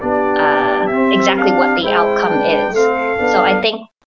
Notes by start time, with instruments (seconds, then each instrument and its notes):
0.00 tuba B3, trombone D4, horn G4, trumpet D5
0.86 tuba C4, trombone C4, trumpet E5
1.36 trombone D4, trumpet F5
1.80 tuba G#3, trombone E4, horn C5, trumpet G5
2.26 trombone D4, horn B4
2.71 tuba A3, trombone C4, horn A4, trumpet F5
3.17 tuba B3, trombone D4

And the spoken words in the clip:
uh, exactly what the outcome is. So I think